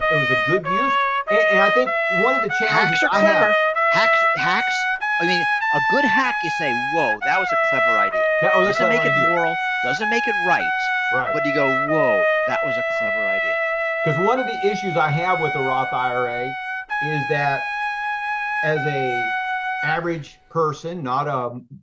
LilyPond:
\new Staff \with { instrumentName = "trumpet" } { \time 4/4 \tempo 4 = 96 dis''4 cis''4 dis''4 e''4 | fis''4 dis''4 e''4 fis''4 | gis''4 a''4 gis''4. fis''8 | e''4 dis''4 e''4 fis''4 |
gis''4 fis''4 e''4 dis''4 | e''2. fis''4~ | fis''2. gis''4~ | gis''2 fis''2 | }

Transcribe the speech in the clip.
It was a good use, and, and I think one of the challenges hacks are clever. Hacks, hacks. I mean, a good hack, you say, "Whoa, that was a clever idea." That was doesn't make idea. it moral, doesn't make it right. Right. But you go, "Whoa, that was a clever idea." Because one of the issues I have with the Roth IRA is that as a average person, not a